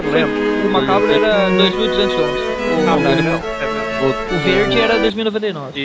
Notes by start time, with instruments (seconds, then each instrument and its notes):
0.00 cello G#3, viola B3, violin D#4 G#4
0.87 viola D#4, violin G#4 B4
1.30 cello F#3, viola F#4, violin A#4 C#5
1.70 cello B3, violin B4 D#5
2.37 cello A3
2.56 cello G#3, viola B3, violin E5
2.76 cello F#3, violin F#5
2.97 cello E3, viola E4, violin G#5
3.40 cello A3, viola A4, violin C#5 E5
4.27 cello D4, violin D5 F#5
4.46 cello C4
4.68 cello B3, viola D4, violin G5
4.92 viola E4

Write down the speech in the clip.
Não Foi- lembro. O macabro era 2211. O, Ah, o é. É. O, o verde era 2099.